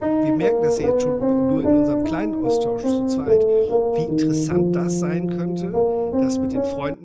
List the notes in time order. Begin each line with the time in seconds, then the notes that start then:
0.01 D#4
0.40 A#3
0.83 B3
1.20 C4
1.64 D4
2.04 D#4
2.44 A#3
2.83 C4
3.26 A3
3.69 A#3
4.07 D#3
4.50 F3
5.73 A#3
6.12 C4
6.54 C#4